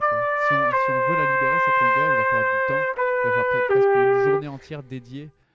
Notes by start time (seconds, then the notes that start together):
0.00 D5
0.72 C5
2.97 B4
3.69 G4